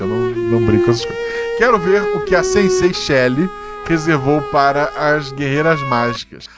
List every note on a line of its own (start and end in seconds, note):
0.00 0.32 F#4
0.34 0.98 F4
0.99 1.63 A#4
1.65 2.26 G#4
2.26 2.91 F#4
2.92 5.50 G#4
5.55 6.16 C#5